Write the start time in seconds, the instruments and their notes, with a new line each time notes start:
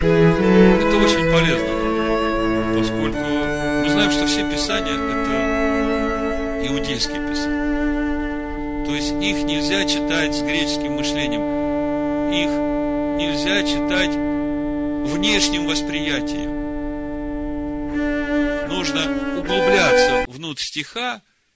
0.00 cello E3, viola E4, violin G#4 B4
0.37 cello F#3, violin A4
0.76 cello G#3, violin B4
1.16 cello E3
1.56 cello A3, violin C#5
1.94 violin A4
2.35 cello A2
3.11 cello D3, viola D4, violin F#5
4.67 cello A3, viola C#4, violin E5
6.97 cello D4, viola D4, violin F#5
8.56 cello D3
17.94 cello D4
18.66 cello C#4
19.46 cello B3, violin B4 G5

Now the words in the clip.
Это очень полезно нам, поскольку мы знаем, что все писания– это иудейские писания. То есть, их нельзя читать с греческим мышлением. Их нельзя читать внешним восприятием нужно углубляться внутрь стиха